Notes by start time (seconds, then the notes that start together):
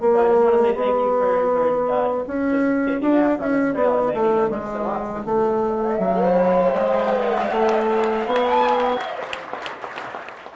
0.00 A#3
0.74 B3
2.27 C#4
3.01 D4
3.39 C#4
3.74 B3
4.14 A3
4.50 G#3
5.25 A3
5.98 F#3
6.74 G#3
7.51 A3
8.25 B3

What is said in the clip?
So I just want to say thank you for for uh, just kicking ass on this trail and making it look so awesome.